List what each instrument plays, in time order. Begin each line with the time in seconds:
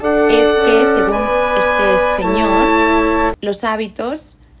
0.00 bassoon D4, viola A4, saxophone D5, oboe F#5
0.56 bassoon C#4
1.11 bassoon B3, viola B4, oboe G#5
2.20 bassoon A3, viola E4, saxophone C#5, oboe A5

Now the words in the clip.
es que, según este señor, los hábitos